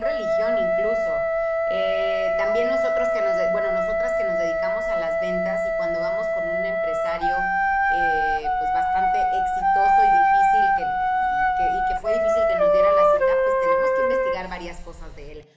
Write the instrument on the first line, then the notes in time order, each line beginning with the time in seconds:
flute
0.00 E5
7.20 G5
8.42 F#5
9.61 G5
10.79 F#5
12.03 E5
12.58 D5
13.19 C5